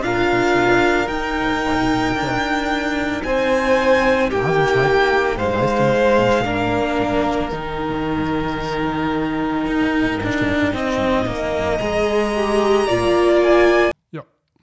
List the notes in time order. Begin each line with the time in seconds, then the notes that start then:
0.00 D4 F4 A#4 F5
1.07 D#4 G5
2.15 D4
3.23 C4 C5 G#5
4.29 A#3 G4 G5
5.36 G#3 C5 F5
6.44 A#3 D4 A#4
7.50 D#3 D#4 G5
9.67 D#4
10.23 D4
10.73 C4 D#5
11.25 A#3
11.78 G#3 G#4 A#5
12.35 G4
12.86 A#3 F4 D5
13.42 G#5